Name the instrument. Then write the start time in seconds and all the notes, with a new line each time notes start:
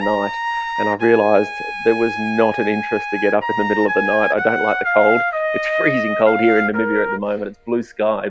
trumpet
0.00 A#5
0.99 G#5
3.41 A#5
3.87 G#5
4.36 F#5
4.84 F5
5.32 D#5
6.25 F5
6.74 A#4